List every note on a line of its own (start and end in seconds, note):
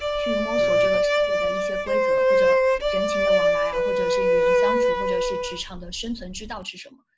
0.00 1.86 D5
1.86 2.80 C5
2.80 3.72 D5
3.72 5.60 B4